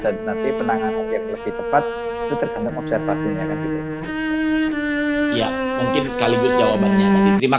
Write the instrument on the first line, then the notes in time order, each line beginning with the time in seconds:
cello
0.00 A3
1.35 A#3
2.69 D#3
4.05 D#4
4.71 D4
5.38 C4
6.06 B3
6.74 G3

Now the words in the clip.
dan nanti penanganan yang lebih tepat itu tergantung observasinya kan gitu. Ya, mungkin sekaligus jawabannya tadi. Terima